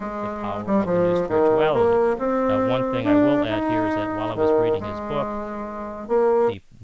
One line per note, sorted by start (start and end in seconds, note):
0.00 0.64 G#3
0.66 0.85 G3
0.85 1.28 F3
1.28 1.72 D#3
1.73 2.16 A#3
2.18 3.03 C4
3.03 3.47 D4
3.48 4.35 D#4
4.35 4.78 D#3
4.80 6.08 G#3
6.08 6.51 A#3